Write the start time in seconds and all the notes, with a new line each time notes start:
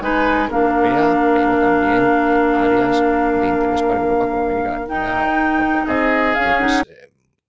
0.00 G#3 D#4 B4 G#5
0.49 A#3 D4 A#4 F5
4.88 D#4 G5
5.85 C4 G#4 D#5
6.34 C#4 F5
6.58 D#4 F#5